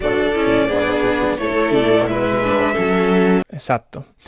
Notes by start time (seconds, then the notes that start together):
0.00 D4 F#4 A4 D5
0.33 C#4 E4
0.68 B3 D4 G#4
1.37 A3 E4 A4 C#5
1.73 D5
2.06 G#3 B4 E5
2.43 D4
2.73 F#3 C#4 A4